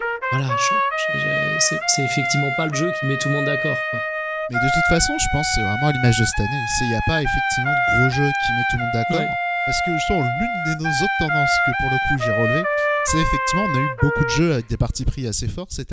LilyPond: \new Staff \with { instrumentName = "trumpet" } { \time 4/4 \tempo 4 = 133 ais'8 c''8 cis''4 dis''2 | f''2 dis''2~ | dis''2 f''4 fis''4~ | fis''2 gis''2 |
g''4 f''4 g''4. f''8~ | f''1 | g''4 f''4 g''4 dis''4 | d''4 c''2 ais'4 | }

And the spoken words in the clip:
voilà, c'est effectivement pas le jeu qui met tout le monde d'accord. quoi. Mais de toute façon, je pense que c'est vraiment à l'image de cette année. Il n'y a pas effectivement de gros jeux qui met tout le monde d'accord. Ouais. Parce que justement, l'une de nos autres tendances que pour le coup j'ai relevé, c'est effectivement, on a eu beaucoup de jeux avec des parties pris assez forts cette